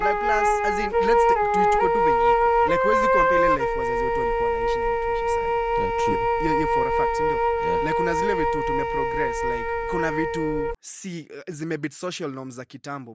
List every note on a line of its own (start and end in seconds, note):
0.00 0.90 G#4
0.92 1.35 A#4
1.35 1.79 G#4
1.79 2.68 A#4
2.68 3.58 C5
3.58 10.75 A#4